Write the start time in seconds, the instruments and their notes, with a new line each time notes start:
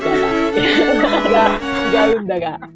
0.00 cello C#4, viola F#4, violin A4 E5
0.29 viola E4
0.52 viola D4, cello D4, violin F#5
1.04 cello G#3, violin B4 E5
1.57 cello A#3, viola C#4, violin C#5 F#5